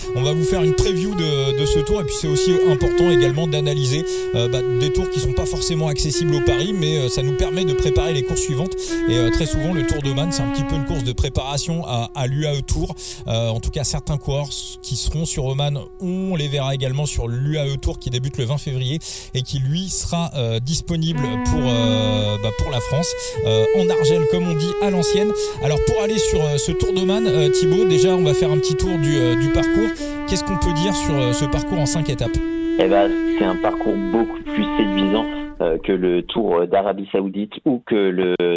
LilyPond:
\new Staff \with { instrumentName = "viola" } { \time 4/4 \tempo 4 = 54 fis'4 gis'4 fis'8 f'8 fis'4~ | fis'4. f'8 fis'2 | e'8 dis'16 e'16 cis'4 fis'2~ | fis'1~ |
fis'2. b4 | b'4 a'4 gis'4 a'4 | fis'2 e'4 d'4~ | d'4 e'2 d'4 | }